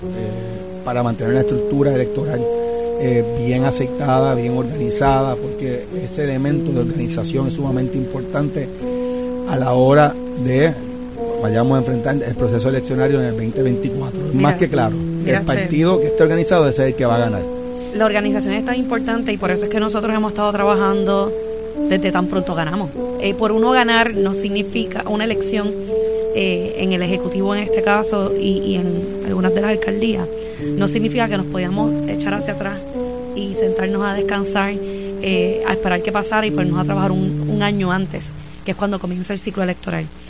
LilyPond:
\new Staff \with { instrumentName = "tuba" } { \time 4/4 \tempo 4 = 51 fis4 gis4 ais4 b8 ais8 | gis4 fis8 e4 fis4 b8~ | b4. ais4 b8 a8 g8 | fis8 e4 a4 b4 c'8~ |
c'8 gis4 a4 d'8 cis'8 b8 | a8 g8 fis8 g8 a4 b8 a8 | g4 a4 d4 d'8 cis'8 | b8 a8 g4 a4 d4 | }